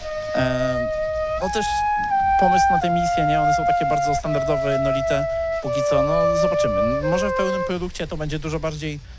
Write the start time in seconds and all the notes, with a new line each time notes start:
0.00 D#5
1.40 G#5
2.10 G5
2.80 F5
4.24 E5
5.62 D5
7.02 C5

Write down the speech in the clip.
E, no też pomysł na te misje, nie? One są takie bardzo standardowe, jednolite. Póki co, no zobaczymy. Może w pełnym produkcie to będzie dużo bardziej